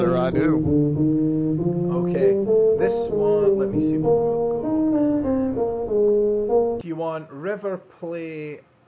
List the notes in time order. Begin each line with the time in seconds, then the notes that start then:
0.00 F3
0.32 D#3
0.64 D3
0.95 D#3
1.58 F3
2.18 G3
2.46 A3
2.78 A#3
3.10 G#3
3.40 G3
3.72 D#3
4.03 A#3
4.63 D#4
4.92 D4
5.23 C4
5.56 A#3
5.87 G#3
6.48 A#3